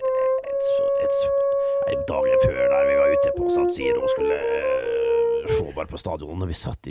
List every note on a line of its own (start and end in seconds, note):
0.00 0.42 C5
0.43 2.11 C#5
2.11 2.53 C5
2.53 3.34 C#5
3.34 3.76 F4
3.79 3.99 A#4
3.99 4.17 C5
4.17 4.38 A4
4.40 4.61 A#4
4.61 4.82 C5
4.82 5.45 A#4
5.45 5.66 A4